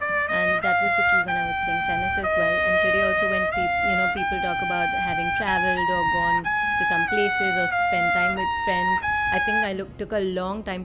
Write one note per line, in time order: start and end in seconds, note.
0.00 0.28 D5
0.28 0.60 D#5
0.61 1.26 F5
1.27 2.23 G5
2.23 3.51 D#5
3.51 4.16 F5
4.16 5.45 G5
5.45 5.76 G#5
5.76 6.41 A#5
6.44 7.08 G#5
7.08 7.71 F#5
7.71 8.35 F5
8.36 9.01 A#5
9.01 9.65 G#5